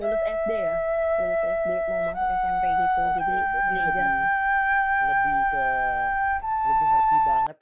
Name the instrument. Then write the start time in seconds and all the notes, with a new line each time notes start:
flute
0.00 E5
2.13 F#5
3.19 G5
6.41 A5